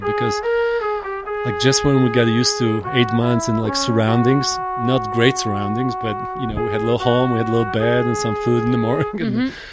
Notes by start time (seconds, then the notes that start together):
0.01 G#4
0.43 A#4
0.80 G#4
1.03 G4
1.26 G#4
2.83 F#4
3.22 E4
3.66 C#4
4.06 F#4
6.55 G#4
6.99 F#4
7.79 G#4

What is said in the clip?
because like just when we got used to eight months in like surroundings, not great surroundings, but you know we had a little home, we had a little bed and some food in the morning, and, Mhm.